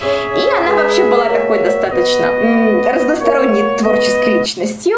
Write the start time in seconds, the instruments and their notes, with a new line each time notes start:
0.00 tuba C#4, trombone G#4, horn C#5, trumpet E5
0.64 tuba G#3, horn B4
1.26 tuba A#3, trombone F#4, horn C#5
1.90 tuba B3, horn B4, trumpet D#5
3.18 tuba A#3, horn C#5, trumpet C#5
3.82 tuba B3, horn B4, trumpet D#5